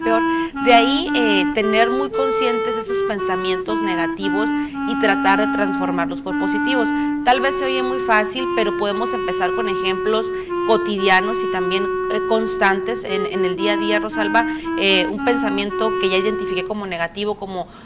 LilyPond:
\new Staff \with { instrumentName = "clarinet" } { \time 4/4 \tempo 4 = 115 e'4 cis'4 d'4 g'4 | a'4. g'8 fis'4 e'4 | d'4 cis'2. | d'2 fis'2 |
f'4 fis'2. | f'4 fis'2.~ | fis'4 gis'8 fis'8 e'4 dis'4 | e'8 dis'8 cis'4 fis'2 | }